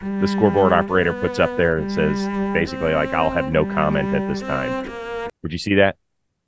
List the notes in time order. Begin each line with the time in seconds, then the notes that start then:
0.01 G3
0.88 B3
1.77 G3
2.66 C4
3.52 G3
4.40 C4
4.87 A#3